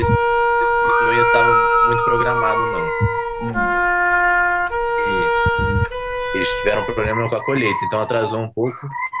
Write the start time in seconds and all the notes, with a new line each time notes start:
0.00 A#4
3.53 F4
4.70 A#4
5.90 B4